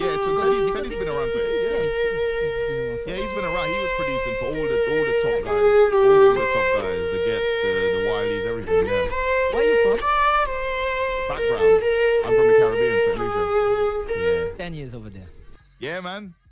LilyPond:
\new Staff \with { instrumentName = "viola" } { \time 4/4 \tempo 4 = 132 g'2 ais'2~ | ais'2. c''4~ | c''2 ais'2 | gis'4 g'4 c''4 ais'4~ |
ais'2. a'8 b'8 | c''4 ais'4 d''4 c''4~ | c''4 ais'8 a'8 ais'4 a'4 | ais'4 gis'2 ais'4 | }